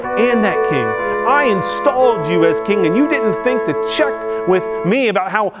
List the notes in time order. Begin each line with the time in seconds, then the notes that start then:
0.00 B3 F#4 B4 D5
0.50 A3
0.98 G#3 F4
1.97 A3 E4 A4 C#5